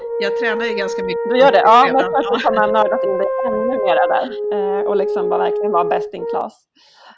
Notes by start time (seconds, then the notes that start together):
0.00 A#4
2.42 C5
4.27 G#4
6.17 A#4